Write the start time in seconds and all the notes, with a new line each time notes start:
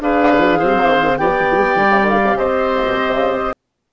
0.00 D4 G#4 B4 F5
0.58 C4 C5
1.17 B3 G4 D5 G5
1.76 G3
2.08 F5
2.36 C4 C5 D#5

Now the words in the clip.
fazendo nenhum movimento brusco no cavalo com a mão, para não estar